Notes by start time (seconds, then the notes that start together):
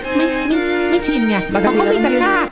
0.00 C4 D#4 C5 G#5
0.49 D4 F4 A#4 F5
1.00 D#4 G5
1.51 F4 A4 F5
1.98 D4 A#4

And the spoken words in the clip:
ไม่ไม่ไม่ชินไงปกติพอเขามีเราต้ตะองยื่นกร้า